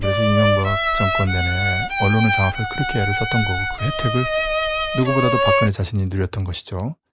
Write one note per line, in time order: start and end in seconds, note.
0.02 0.64 D5
0.64 1.26 E5
1.26 1.89 F#5
1.89 2.52 G5
2.54 3.78 F#5
3.78 5.04 D#5
5.05 5.68 C#5